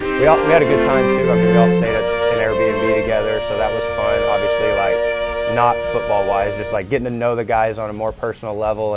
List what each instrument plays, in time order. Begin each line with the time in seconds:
0.00 cello C4, viola D#4, violin G4 C5
0.31 cello A#3, viola D4
0.60 cello A3, viola C4, violin F4
0.91 cello G3, violin G4
1.21 cello F3, viola F4, violin A4
1.85 cello A#3, violin A#4 D5
2.46 cello A3, violin C5
3.07 cello A#3, violin A#4 D5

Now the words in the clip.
We all, we had a good time too. I mean, we all stayed at an Airbnb together, so that was fun. Obviously, like not football wise, just like getting to know the guys on a more personal level